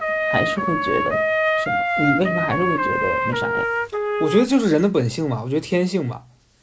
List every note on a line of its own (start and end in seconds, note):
0.00 0.56 D#5
0.56 1.10 C#5
1.10 1.65 D#5
1.65 2.21 F5
2.24 2.49 D#5
2.49 2.77 C#5
2.77 3.32 C5
3.32 3.88 A#4
3.92 4.48 G#4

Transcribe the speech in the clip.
还是会觉得什么？你为什么还是会觉得那啥呀？我觉得就是人的本性嘛，我觉得天性吧，